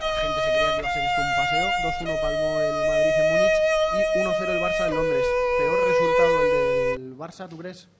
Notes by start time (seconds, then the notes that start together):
0.00 D#5
0.83 F5
2.05 D#5
4.91 B4